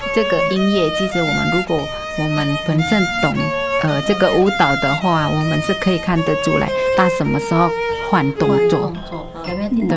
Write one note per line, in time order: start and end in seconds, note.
0.00 0.55 C#5
0.55 1.11 D#5
1.11 1.66 F5
1.67 2.78 D#5
2.78 3.33 F5
3.35 3.87 C#5
3.87 4.43 D#5
4.46 5.00 F5
5.00 6.11 D#5
6.15 6.66 C#5
6.66 7.21 C5
7.24 8.35 A#4
8.35 8.90 G#4